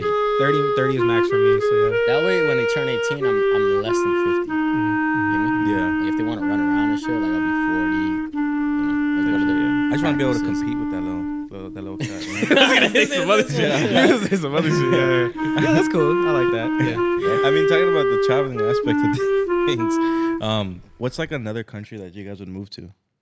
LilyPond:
\new Staff \with { instrumentName = "clarinet" } { \time 4/4 \tempo 4 = 94 gis'4. f'8 g'8 gis'8 ais'4~ | ais'4 g'4 f'4 dis'4~ | dis'2 d'4 dis'4~ | dis'4 d'2.~ |
d'2 dis'2~ | dis'2. f'4 | dis'4 f'4 dis'8 f'8 g'4~ | g'4 gis'8 d'8 g'8 f'8 e'4 | }